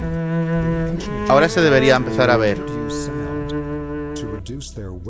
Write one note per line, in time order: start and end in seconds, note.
0.00 0.97 E3
1.04 1.47 G#3
1.47 1.96 A3
1.97 2.45 A2
2.46 4.39 D3